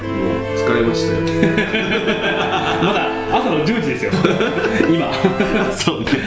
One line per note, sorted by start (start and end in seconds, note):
0.00 0.82 A3
0.00 0.44 C4
0.00 0.42 E4
0.00 0.83 C5
0.42 0.83 D4
0.42 1.24 A4
0.83 1.66 E3
0.83 1.65 E4
0.83 1.65 B4
1.29 1.65 G#4
1.65 4.53 A3
1.65 4.12 C4
1.65 4.12 E4
1.65 4.12 A4
4.13 4.95 A4
4.13 5.75 C5
4.13 5.75 E5
4.56 4.95 B3
4.95 5.75 C4
4.95 5.75 G4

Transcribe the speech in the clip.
もう疲れましたよ。まだ朝の10時ですよ。今。そうね。